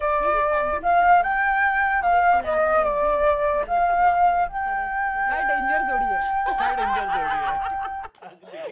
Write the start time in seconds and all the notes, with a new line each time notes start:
0.00 D5
0.82 F5
1.23 G5
2.02 F5
2.43 D#5
2.84 D5
3.67 F5
4.48 G5